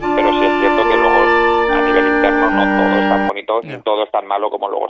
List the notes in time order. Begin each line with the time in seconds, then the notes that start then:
0.00 D4 F4 D5 A5
0.82 A#3
1.66 D4 G5
2.49 G3 A#4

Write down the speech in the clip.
Pero sí es cierto que luego a nivel interno no todo es tan bonito ni todo es tan malo como luego